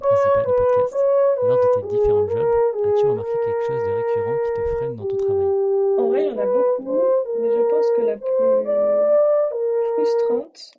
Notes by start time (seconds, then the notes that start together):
0.01 C#5
0.44 B4
0.92 C#5
1.36 B4
1.82 G#4
2.27 A#4
2.73 G#4
3.16 A#4
5.00 G4
6.34 B4
6.85 C5
7.25 A#4
8.21 C5
8.64 D5
9.51 A#4